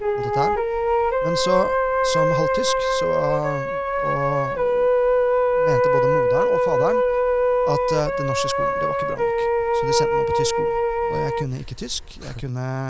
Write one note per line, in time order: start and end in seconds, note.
0.00 0.56 G#4
0.56 1.11 A#4
1.11 3.41 C5
3.42 4.56 C#5
4.56 8.02 B4
8.03 9.17 C#5
9.17 11.48 A#4